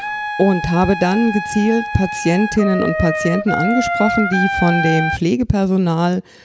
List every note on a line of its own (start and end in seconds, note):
0.00 2.57 G#5
2.58 3.44 D#5
3.47 4.32 F5
4.32 5.17 G5